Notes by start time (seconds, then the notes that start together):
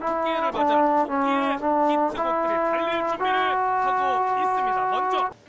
0.00 E4
0.56 D4
1.07 C#4
1.60 D4
2.16 E4
3.19 F#4